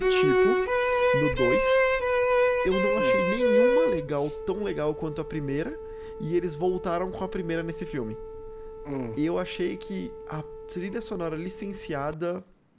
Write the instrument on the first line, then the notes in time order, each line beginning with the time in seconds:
violin
0.01 F#4
0.66 B4
1.36 C5
2.00 B4
2.71 C5
3.38 B4
4.05 A4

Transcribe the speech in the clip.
tipo no 2. Eu não achei nenhuma legal, tão legal quanto a primeira, e eles voltaram com a primeira nesse filme. hum. Eu achei que a trilha sonora licenciada,